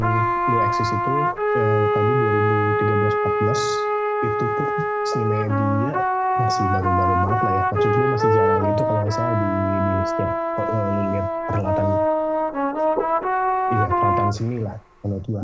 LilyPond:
\new Staff \with { instrumentName = "trombone" } { \time 4/4 \tempo 4 = 134 f'2. gis'4~ | gis'1~ | gis'1~ | gis'16 cis'4 fis'2 f'8.~ |
f'16 fis'4 gis'4 a'4 dis'8.~ | dis'16 e'2.~ e'8.~ | e'2 dis'2 | cis'8 dis'8 e'8 fis'4. f'4 | }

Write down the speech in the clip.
lu eksis itu eh, tadi 2013-14 itu pun seni media masih baru-baru banget lah ya. Maksud gue masih jarang gitu kalau nggak salah di di setiap eh, lu lihat peralatan iya peralatan seni lah menurut gua.